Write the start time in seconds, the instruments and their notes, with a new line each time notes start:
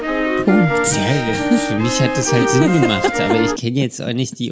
0.00 bassoon C4, viola D#4 G#4, trumpet D#5
0.25 viola F#4
0.44 bassoon D4, viola F4 A#4, trumpet F5
0.67 bassoon A#3, viola D4
0.89 viola D#4, bassoon D#4, trumpet G5
1.36 bassoon D4
1.79 bassoon C4, viola C5, trumpet G#5
2.24 bassoon A#3, viola G4, trumpet G5
2.66 bassoon G#3, viola C5, trumpet F5
3.11 bassoon A#3, viola D4 A#4
3.37 viola F4
3.46 viola G#4